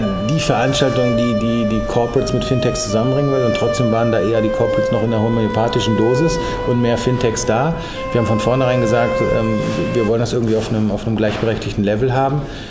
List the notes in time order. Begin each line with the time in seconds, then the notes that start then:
0.00 D5
2.16 D#5
2.88 D5
4.33 C5
5.05 B4
7.94 C5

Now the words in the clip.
die Veranstaltung, die die, die Corporates mit Fintechs zusammenbringen will und trotzdem waren da eher die Corporates noch in der homöopathischen Dosis und mehr Fintechs da. Wir haben von vornherein gesagt, ähm, wir wollen das irgendwie auf einem, auf einem gleichberechtigten Level haben.